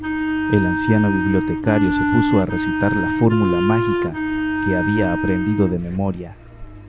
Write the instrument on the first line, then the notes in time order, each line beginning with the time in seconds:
clarinet
0.00 D#4
1.63 D4
2.46 D#4
3.27 F4
4.11 D#4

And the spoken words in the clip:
El anciano bibliotecario se puso a recitar la fórmula mágica que había aprendido de memoria,